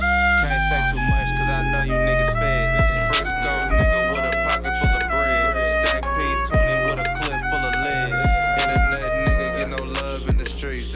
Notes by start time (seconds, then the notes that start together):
0.00 F5
0.49 G5
0.95 G#5
1.88 D#5
2.33 E5
3.24 F#5
3.70 D#5
4.14 E5
4.63 F#5
5.09 E5
5.54 D#5
6.03 C#5
6.50 D#5
6.97 F5
7.15 F#5
7.30 G#5
7.42 F#5
8.10 F5
9.00 D#5